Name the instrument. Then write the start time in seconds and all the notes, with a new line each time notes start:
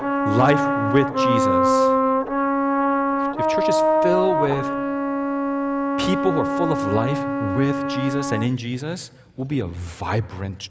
trombone
0.00 C#4
1.12 C4
2.26 C#4
3.36 D#4
4.52 C#4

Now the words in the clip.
life with Jesus. If church is filled with people who are full of life with Jesus and in Jesus will be a vibrant